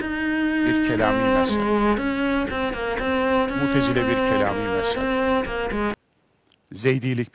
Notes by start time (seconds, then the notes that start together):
0.00 D#4
1.01 C4
1.48 G#3
1.97 C#4
2.50 C4
2.73 A#3
2.99 C4
3.48 C#4
3.95 C4
4.49 A#3
4.95 C4
5.45 A#3
5.71 G#3